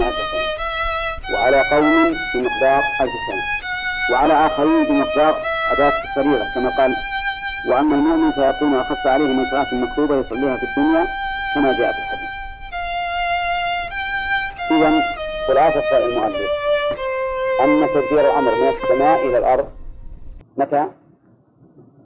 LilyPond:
\new Staff \with { instrumentName = "violin" } { \time 4/4 \tempo 4 = 99 dis''4 e''4 fis''4 e''8 fis''8 | gis''4 ais''8 gis''8 fis''4 dis''4~ | dis''4 e''4 g''2~ | g''4 fis''2.~ |
fis''4 g''2.~ | g''4 f''2 g''4 | f''4 dis''2 d''4 | c''2 ais'4 c''4 | }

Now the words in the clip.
ألف سنة وعلى قوم بمقدار ألف سنة وعلى آخرين بمقدار أداة السريرة كما قال وأما المؤمن فيكون أخف عليه من صلاة مكتوبة يصليها في الدنيا كما جاء في الحديث. إذا خلاصة المؤلف أن تدبير الأمر من السماء إلى الأرض متى؟